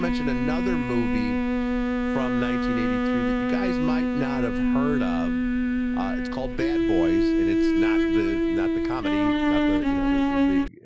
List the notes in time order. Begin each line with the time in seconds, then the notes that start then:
0.00 B3
6.58 E4
9.03 D4
9.82 C#4